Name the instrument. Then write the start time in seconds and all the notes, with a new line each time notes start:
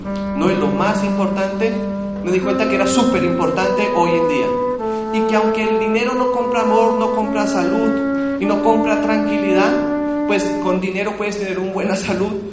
bassoon
0.03 G3
2.40 C4
3.59 B3
4.78 A3
6.02 B3
7.21 C#4
8.40 D4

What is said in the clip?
no es lo más importante, me di cuenta que era súper importante hoy en día. Y que aunque el dinero no compra amor, no compra salud y no compra tranquilidad, pues con dinero puedes tener una buena salud,